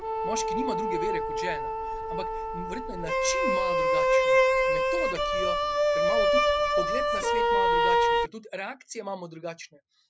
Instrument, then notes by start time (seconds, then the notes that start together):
violin
0.00 A4
3.08 C5
5.16 D5
7.22 A#4